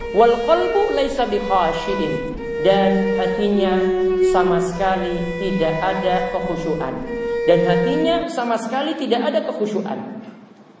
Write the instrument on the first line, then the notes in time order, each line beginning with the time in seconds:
viola
0.00 A#4
1.17 B4
2.37 A#4
3.52 F#4
4.72 B4
7.06 A#4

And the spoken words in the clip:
Wal qalbu laisa dan hatinya sama sekali tidak ada kekhusyuan dan hatinya sama sekali tidak ada kekhusyuan.